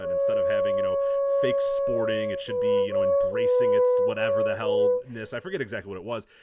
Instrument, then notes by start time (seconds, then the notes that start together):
horn
0.00 C#5
2.47 B4
2.89 C#5
3.30 B4
4.14 C#5
4.61 B4